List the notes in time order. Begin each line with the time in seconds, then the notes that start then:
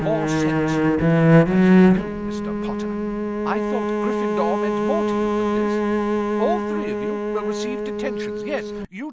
0.00 D#3
1.00 E3
1.46 F#3
1.96 G#3